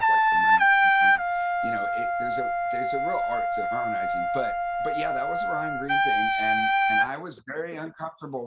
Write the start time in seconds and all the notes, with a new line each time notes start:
0.00 A5
0.59 G5
1.18 F5
5.88 G5